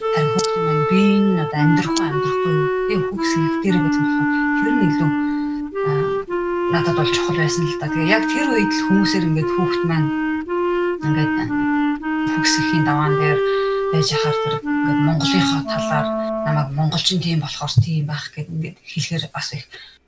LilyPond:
\new Staff \with { instrumentName = "clarinet" } { \time 4/4 \tempo 4 = 115 a'2. d'8 e'8 | fis'2 e'4 d'4~ | d'2. g'4 | f'2. dis'4~ |
dis'2 f'4 dis'4 | f'4 dis'4 d'4 dis'4~ | dis'4 g'2 a'4 | d'4 cis'4 a2 | }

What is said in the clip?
Харин хүүхдийн маань би энэ одоо амьдрах уу амьдрахгүй юу? Тэгээ хүүхс хэрэг дээр байсан болохоор тэр нь илүү надад бол чухал байсан л да. Тэгээ яг тэр үед л хүмүүсээр ингээд хүүхд маань ингээд хүүхсэхийн даваан дээр байж хахаар тэр ингээд Монголынхоо талаар намайг монголчин тийм болохоор тийм байх гэд ингээд хэлэхээр бас их